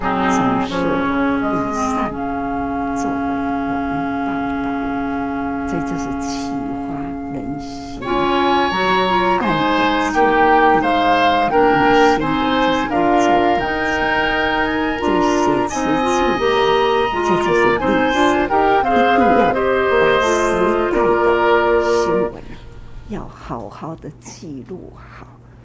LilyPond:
<<
  \new Staff \with { instrumentName = "flute" } { \time 4/4 \tempo 4 = 86 gis'4 cis''4 dis''4 f''4~ | f''1~ | f''2.~ f''8 gis''8~ | gis''8 ais''4 gis''4 g''4 f''8~ |
f''8 g''4 gis''4 f''4 g''8~ | g''4 gis''8 ais''4 gis''4 ais''8~ | ais''4. gis''4 g''8 f''4 | dis''2 d''2 | }
  \new Staff \with { instrumentName = "oboe" } { \time 4/4 dis'4 gis'2.~ | gis'1~ | gis'2.~ gis'8 cis''8~ | cis''4. c''4 g'4 c''8~ |
c''8 ais'4 c''4 ais'4.~ | ais'2~ ais'8 dis''4.~ | dis''4 d''8 c''4 ais'8 c''8 b'8 | c''2 ais'2 | }
  \new Staff \with { instrumentName = "clarinet" } { \time 4/4 c'4 cis'4. c'8 cis'4~ | cis'1~ | cis'2.~ cis'8 f'8~ | f'8 fis'8 f'8 dis'2~ dis'8~ |
dis'8 d'4 dis'4 f'4 dis'8~ | dis'4. f'4 dis'8 f'8 g'8~ | g'8 f'4 dis'8 f'8 g'8 gis'4 | g'4 f'2. | }
  \new Staff \with { instrumentName = "bassoon" } { \time 4/4 fis4 f8 cis8 gis4 cis4~ | cis1~ | cis2.~ cis8 cis'8~ | cis'8 fis4 gis4 ais4 gis8~ |
gis8 ais4 c'4 d'4 dis'8~ | dis'4. d'4 c'4 ais8~ | ais8 gis8 ais8 c'8 d'8 dis'8 c'4~ | c'8 ais8 a4 ais2 | }
>>